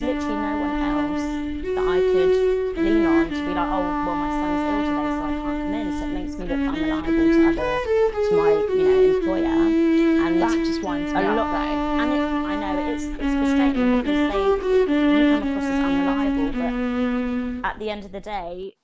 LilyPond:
\new Staff \with { instrumentName = "viola" } { \time 4/4 \tempo 4 = 109 d'2. fis'4~ | fis'4 e'4 d'2~ | d'2.~ d'8. cis'16~ | cis'16 dis'8 e'4 b'8 a'8 gis'4 fis'16~ |
fis'8. e'2. d'16~ | d'1 | cis'4 b8 d'8 g'8 fis'8 d'4 | cis'2 b2 | }